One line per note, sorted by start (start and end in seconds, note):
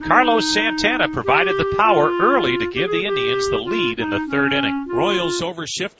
0.00 1.21 D#4
1.23 1.83 G4
1.83 2.73 F4
2.73 2.86 G4
2.86 3.01 G#4
3.05 3.63 G4
3.63 3.93 F4
3.97 4.26 D#4
4.26 4.86 C#4
4.86 5.43 F4